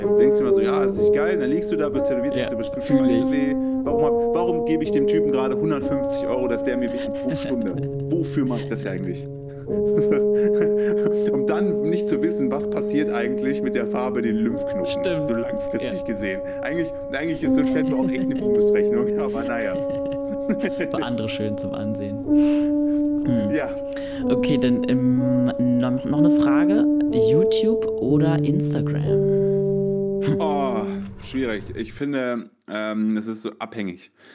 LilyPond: \new Staff \with { instrumentName = "tuba" } { \time 4/4 \tempo 4 = 62 gis8 g8 gis4 cis'4 c'4 | ais4 gis4 cis'2 | cis2 gis2~ | gis2. cis'4~ |
cis'2 c'4 gis4 | cis'2. d'4 | cis'4 b4 cis'4 d'4 | a4 d4 g2 | }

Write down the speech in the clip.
Du denkst immer so, ja, es ist geil, dann liegst du da, wirst tätowiert, ja, denkst du, bestimmt scheiße weh. Warum, warum gebe ich dem Typen gerade 150 Euro, dass der mir weht pro Stunde? Wofür macht das ja eigentlich? um dann nicht zu wissen, was passiert eigentlich mit der Farbe den Lymphknoten. Stimmt. So langfristig ja. gesehen. Eigentlich, eigentlich ist so ein Tattoo auch echt eine Minusrechnung, aber naja. Für andere schön zum Ansehen. Hm. Ja. Okay, dann ähm, noch, noch eine Frage. YouTube oder Instagram? Oh, schwierig. Ich finde, ähm, es ist so abhängig.